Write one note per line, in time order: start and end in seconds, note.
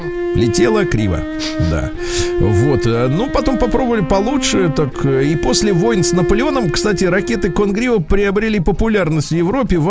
0.00 0.96 F4
0.96 1.94 D#4
1.96 2.92 F4
2.92 3.91 D#4
3.91 4.90 C4
4.94 7.89 F4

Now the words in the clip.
Летела криво, да. Вот. э, Ну, потом попробовали получше. Так, э, и после войн с Наполеоном, кстати, ракеты Конгрио приобрели популярность в Европе, в